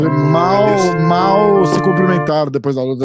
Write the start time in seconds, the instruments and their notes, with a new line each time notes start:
0.00 tuba C3, trombone E4, horn G4, trumpet C5
0.77 tuba F3, trombone F4, horn A4
1.16 tuba E3
1.54 tuba D3, trumpet D5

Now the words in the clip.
Ó, mal, mal se cumprimentaram depois da luta.